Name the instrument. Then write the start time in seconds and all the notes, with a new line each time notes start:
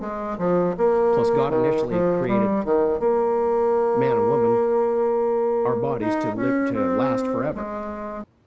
bassoon
0.00 G#3
0.38 F3
0.77 A#3
1.48 D#3
1.90 F3
2.27 G3
2.65 D#3
2.99 A#3
5.99 D#4
6.35 C#4
6.73 C4
7.55 G#3